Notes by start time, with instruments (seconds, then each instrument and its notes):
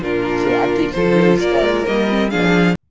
0.00 cello A#2, viola D4, violin F4 A#4
0.91 cello F3, viola F4, violin A4 C5
1.38 cello A#3, violin A#4 D5
1.61 cello G#3
1.85 cello G3, viola A#3, violin D#5
2.08 viola C4
2.30 cello F3, viola D4, violin G#4 F5